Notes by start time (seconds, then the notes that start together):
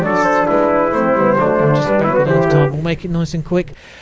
0.00 F#3 D4 A4 D5
0.23 C5
0.46 G#3 E4 B4
0.91 A3 C4 C5
1.13 G3 B3
1.37 F#3 A3 D4
1.60 D3
1.84 G3 B4
2.03 F#3 B3 E4
2.14 F#4
2.24 E3 E4 G4 C5
2.48 D3 B4